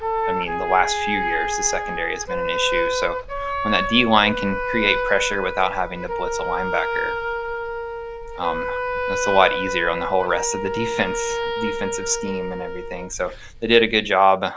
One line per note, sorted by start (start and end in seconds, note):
0.00 0.46 A4
0.46 2.28 G#4
2.28 3.21 B4
3.28 4.22 C#5
4.22 6.08 B4
6.08 8.42 A#4
8.42 10.29 B4
10.29 13.10 A#4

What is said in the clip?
I mean the last few years, the secondary has been an issue. So when that D line can create pressure without having to blitz a linebacker, um, that's a lot easier on the whole rest of the defense defensive scheme and everything. So they did a good job.